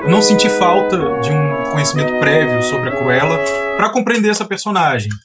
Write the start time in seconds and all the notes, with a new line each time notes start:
0.00 G#3 B3 D#4 B4
0.97 A#3 C#4 F#4 C#5
1.47 E4
1.92 B3 D#4 F#4 D#5
2.85 C#4 G#4 C#5 E5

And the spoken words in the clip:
Eu não senti falta de um conhecimento prévio sobre a Cruella para compreender essa personagem.